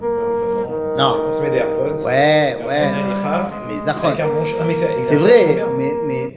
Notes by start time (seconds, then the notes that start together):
0.00 A#3
0.67 D#3
2.80 G3
3.49 G#3
4.21 A#3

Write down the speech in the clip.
Non, non, on se met- des AirPods. Ouais, ouais. Mais ch- Ah, c'est vrai, mais, mais